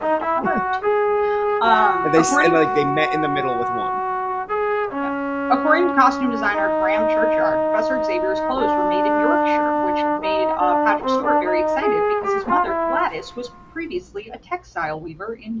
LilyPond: \new Staff \with { instrumentName = "trombone" } { \time 4/4 \tempo 4 = 147 dis'8 e'8 fis'4 gis'2 | fis'1~ | fis'2. gis'4 | cis'1 |
dis'1~ | dis'4 d'2.~ | d'4 dis'4 d'4 c'8 d'8 | dis'4 gis'4 g'8 f'8 e'4 | }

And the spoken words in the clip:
How about two? Um, And they according, and like they met in the middle with one. According to costume designer Graham Churchyard, Professor Xavier's clothes were made in Yorkshire, which made uh, Patrick Stewart very excited because his mother Gladys was previously a textile weaver in